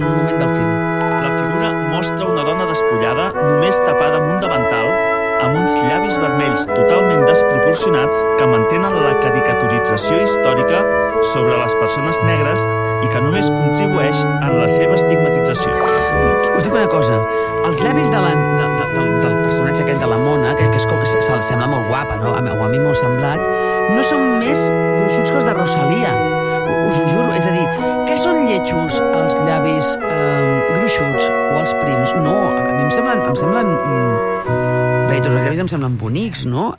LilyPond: <<
  \new Staff \with { instrumentName = "trumpet" } { \time 4/4 \tempo 4 = 54 b'2 cis''4 d''4 | e''4 fis''4 e''8 d''8 cis''4 | d''4 e''8 d''8 cis''2 | fis''4 e''4 d''4 cis''4 |
b'2 cis''2 | b'4 dis''4 e''4 fis''4 | gis''4 fis''2 e''4~ | e''4 dis''4 cis''4 b'4 | }
  \new Staff \with { instrumentName = "horn" } { \time 4/4 gis'2 a'4 b'4 | a'2 b'4 a'4~ | a'4 b'4 a'2~ | a'4 gis'4 a'8 b'8 cis''8 a'8~ |
a'4 gis'4 a'2 | b'4 a'4 b'2~ | b'2 cis''4 b'4 | cis''4. b'4 ais'8 fis'4 | }
  \new Staff \with { instrumentName = "trombone" } { \time 4/4 e'2. fis'4 | e'4 d'8 cis'8 b4 e'4 | fis'4 e'2. | d'8 cis'8 b4 fis'4 e'4 |
fis'4 e'2.~ | e'4 fis'4 gis'4 fis'4 | e'4 dis'4 cis'4 gis'4 | fis'2 e'4 dis'4 | }
  \new Staff \with { instrumentName = "tuba" } { \time 4/4 e2 a4 b4 | cis'4 d'4 gis4 a4 | gis8 fis8 gis4 a4 a,4 | d4 e4 fis8 gis8 a4 |
d4 e4 a8 a,8 a4 | gis4 fis4 e4. dis8 | e4 b4 ais4 gis4 | ais4 b4 fis4 b,4 | }
>>